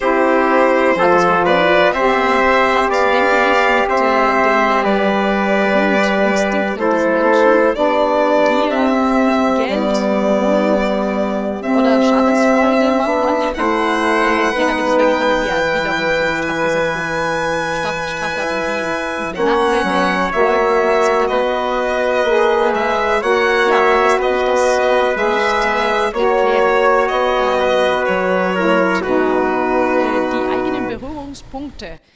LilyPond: <<
  \new Staff \with { instrumentName = "violin" } { \time 4/4 \tempo 4 = 62 c''4. d''8 e''4 f''4 | e''4 d''2 c''4 | d''4 e''4 d''2 | e''2 fis''4. g''8~ |
g''4 gis''2. | fis''4 e''4 dis''4. e''8 | fis''8 e''8 dis''4 e''4 cis''4 | dis''4 cis''4 b'2 | }
  \new Staff \with { instrumentName = "trumpet" } { \time 4/4 g'4 a'8 b'8 c''4 d''4 | c''4 b'2 a'4 | g'1~ | g'2 c''4 b'4~ |
b'1 | cis''2 b'2 | cis''4 b'2 cis''4~ | cis''8 b'4 ais'8 fis'2 | }
  \new Staff \with { instrumentName = "saxophone" } { \time 4/4 e'4 f'4 g'2~ | g'2. e'4 | d'4 c'4 b2 | c'4. d'8 e'4 dis'4 |
e'1 | cis'4 fis'2 gis'4 | fis'2 gis'4 fis'4~ | fis'4. e'8 dis'2 | }
  \new Staff \with { instrumentName = "bassoon" } { \time 4/4 c'4 f4 c'4 b4 | c'4 g2 a4 | b4 c'4 g2 | c'4. b8 a4 b4 |
e2. e'4 | ais8 fis8 ais4 b4 ais8 gis8 | ais4 b4 gis4 ais4 | b4 fis4 b,2 | }
>>